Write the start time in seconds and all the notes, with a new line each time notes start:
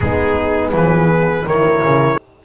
0.00 G#3 B3 D#4 G#4
0.72 E3 G#4 B4
1.46 D#3 E4 A#4 C#5
1.82 C#3